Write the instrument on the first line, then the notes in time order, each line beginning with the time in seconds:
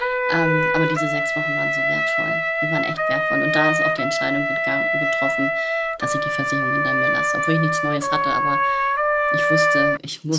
trumpet
0.00 B4
0.95 E5
2.96 D#5
3.98 E5
6.00 D5
8.00 C#5
8.96 D5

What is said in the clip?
Ähm, aber diese sechs Wochen waren so wertvoll. Die waren echt wertvoll. Und da ist auch die Entscheidung getroffen, dass ich die Versicherung hinter mir lasse. Obwohl ich nichts Neues hatte, aber ich wusste, ich muss.